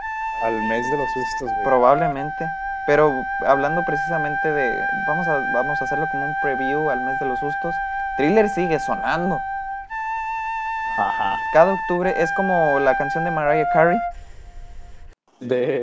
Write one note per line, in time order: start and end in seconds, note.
0.00 1.41 A5
1.45 1.78 G5
1.78 2.13 F5
2.15 9.89 G5
9.89 12.00 A5
12.01 13.42 G5
13.42 14.13 F5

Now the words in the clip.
al mes de los sustos, güey. Probablemente. Pero hablando precisamente de. Vamos a, vamos a hacerlo como un preview al mes de los sustos. Thriller sigue sonando. Ajá. Cada octubre es como la canción de Mariah Carey. De,